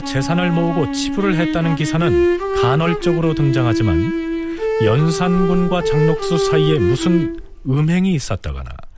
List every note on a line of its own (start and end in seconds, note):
0.00 1.19 C#4
1.19 1.59 D#4
1.61 1.79 C#4
1.79 1.99 D#4
2.00 2.39 F4
2.39 2.79 G4
2.81 3.01 G#4
3.01 3.21 F4
3.21 4.58 E4
4.58 4.97 A4
4.97 5.77 G4
5.80 6.18 A4
6.18 6.77 G4
6.77 6.97 F4
6.98 7.38 E4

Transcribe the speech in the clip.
재산을 모으고 치부를 했다는 기사는 간헐적으로 등장하지만 연산군과 장록수 사이에 무슨 음행이 있었다거나